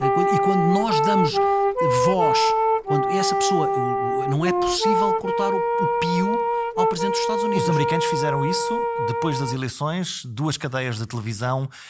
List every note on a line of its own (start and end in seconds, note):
0.00 0.86 G4
0.87 1.30 A4
1.30 1.74 G4
1.74 2.15 B4
2.15 2.81 A4
2.84 4.36 G4
4.36 4.77 F4
4.77 5.21 A4
5.22 6.73 A#4
6.73 6.95 A4
6.96 9.57 A#4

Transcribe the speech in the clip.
e quando nós damos voz quando essa pessoa não é possível cortar o, o pio ao presidente dos Estados Unidos. Os americanos fizeram isso depois das eleições, duas cadeias de televisão